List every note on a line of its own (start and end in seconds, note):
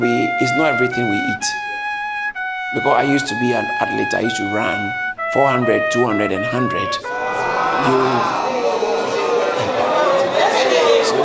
0.00 0.91 F5
0.91 1.37 F#5
1.40 2.34 G#5
2.34 3.27 F#5
3.27 4.20 G#5
4.22 5.16 F#5
5.17 5.61 E5
5.61 6.07 D#5
6.09 6.32 E5
6.34 6.55 D#5
6.55 7.02 C#5
7.04 7.97 B4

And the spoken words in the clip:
we, it's not everything we eat. Because I used to be an athlete, I used to run 400, 200, and 100. You, so